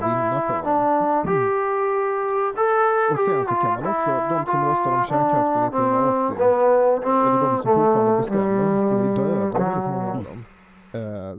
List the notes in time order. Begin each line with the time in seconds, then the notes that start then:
0.00 E4
0.64 D4
1.26 G4
2.56 A4
3.15 G4
3.46 F4
3.84 E4
4.46 F4
5.09 D4
5.71 C4
6.37 B3
7.02 C4
7.63 A3
8.27 G3
9.57 F#3